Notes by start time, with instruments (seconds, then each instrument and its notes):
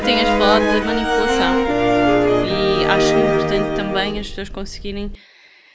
0.00 cello G#3, viola D#4, violin B4 F5
0.39 violin F#5
0.59 violin G#5
0.81 cello A#3, violin A#4 F#5
1.26 viola C4
1.64 cello A#2, viola D4, violin F5
2.05 violin G#4
2.26 violin D#5
2.48 cello D#3, viola A#3, violin G4